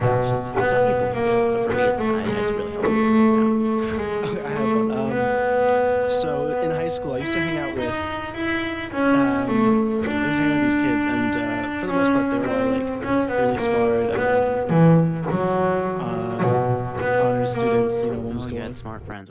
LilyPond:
\new Staff \with { instrumentName = "double bass" } { \time 4/4 \tempo 4 = 106 b,4 b4 ais4 b8 a8 | gis4 a2 gis4 | a4 b2.~ | b8. e'4 dis'4 e'4 cis'16~ |
cis'8. a4 d'2~ d'16~ | d'4 cis'4 c'4 cis'8 b8 | ais4 b4 e4 fis4~ | fis4 b,4 b4 ais4 | }